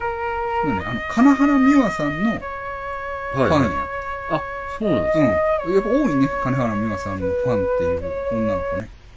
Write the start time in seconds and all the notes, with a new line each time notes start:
0.00 A#4
0.79 D#5
2.40 C#5
4.80 D#5
5.58 C#5
7.19 B4
8.00 C#5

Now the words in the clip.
なね、あの、金原美和さんのはい。ファンやって。あ、そうなんですね。うん。やっぱ多いね、金原美和さんのファンっていう女の子ね。